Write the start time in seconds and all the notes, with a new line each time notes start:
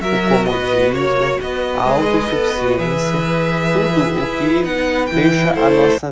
0.00 F#3 F#4 A#4 E5
0.45 B3 B4 D#5
0.91 A#3 C#5
1.40 B3 B4 D#5
1.84 G#3 G#4
2.31 B3 A4
2.57 F#4
2.78 E3 G#4 E5
4.19 E4
4.61 B3 D#4 F#5
5.06 E3 E4 G5
5.53 A3 A4 C5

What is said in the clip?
o comodismo, a autossuficiência, tudo o que deixa a nossa